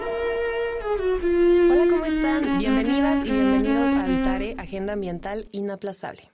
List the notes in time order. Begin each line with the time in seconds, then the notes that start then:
0.00 A#4
0.81 G#4
0.99 F#4
1.21 F4
2.03 D#4
2.44 C#4
2.64 C4
2.85 C#4
3.27 C4
3.64 C#4
4.04 C4